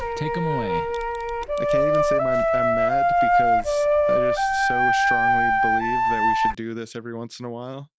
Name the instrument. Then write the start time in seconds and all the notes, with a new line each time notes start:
flute
0.00 A#4
1.48 D5
2.18 E5
2.89 F5
3.64 D5
4.35 G5
5.79 A5